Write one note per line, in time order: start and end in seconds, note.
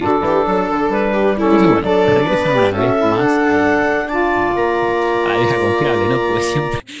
0.00 0.20 D3
0.00 1.35 D4
0.00 0.22 F#4
0.00 0.91 A4
0.20 0.43 E3
0.20 0.46 G4
0.46 0.69 F#3
0.46 1.13 A4
0.70 0.88 D3
0.88 1.79 G3
0.88 1.37 B4
1.13 1.36 G4
1.36 1.83 C#4
1.36 1.82 E4
1.36 1.83 A4
1.83 2.25 F#3
1.83 2.51 D4
1.83 2.26 A4
1.83 2.74 D5
2.25 2.71 B3
2.25 2.71 B4
2.52 2.73 G4
2.71 3.16 C#4
2.71 2.96 F#4
2.71 4.08 A4
2.71 3.18 E5
2.96 3.19 E4
3.16 4.53 D4
3.16 4.09 D4
3.16 4.08 F#5
4.08 6.80 F4
4.08 6.80 D5
4.08 4.54 A5
4.55 6.80 A#3
4.55 6.80 A#5